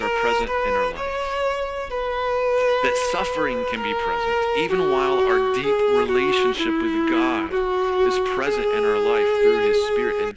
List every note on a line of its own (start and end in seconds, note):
0.00 0.46 A#4
0.46 0.93 B4
0.96 1.90 C#5
1.90 3.75 B4
3.75 4.69 A#4
4.69 5.62 F#4
5.63 6.08 G#4
6.08 6.55 F#4
6.58 7.50 E4
7.50 8.44 F#4
8.44 10.31 G#4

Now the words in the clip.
are present in our life that suffering can be present, even while our deep relationship with God is present in our life through His Spirit. And